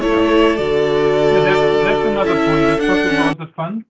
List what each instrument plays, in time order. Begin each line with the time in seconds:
0.00 cello A3, viola E4, violin A4 C#5
0.56 cello D3, viola F#4, violin D5
2.23 cello C#4, viola E4, violin E5
2.78 cello D4, viola D4, violin F#5
3.06 viola C#4